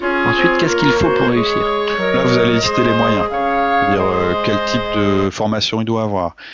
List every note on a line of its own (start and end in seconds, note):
0.00 0.34 C#4
0.00 0.98 F4
0.00 0.65 G#4
0.00 1.96 C#5
0.35 0.67 C4
0.65 1.33 A#3
0.65 0.98 A#4
1.00 1.32 F#4
1.00 1.31 C5
1.31 1.97 G#3
1.31 1.98 G#4
1.31 2.62 C#5
1.97 2.63 F#3
1.97 2.64 A#4
1.97 3.30 D#5
2.62 3.29 G#3
2.62 5.27 G#4
2.62 3.28 C5
3.30 3.95 C#3
3.30 3.98 C#5
3.30 3.95 F5
3.95 5.27 G#3
3.95 5.27 C5
3.95 5.27 D#5